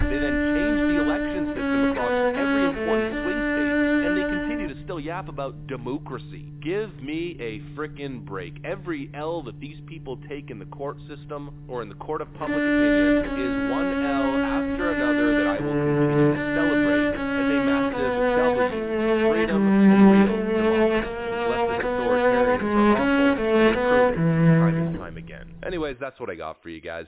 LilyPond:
\new Staff \with { instrumentName = "cello" } { \time 4/4 \tempo 4 = 77 d'2 cis'8 b8 cis'8 a8 | d'2 d2~ | d1~ | d1 |
d'4 cis'2 d'4 | d4 d'4 cis'4 b4 | a4 g4 a4 ais4 | b4 gis8 cis'8 a8 b8 e4 | }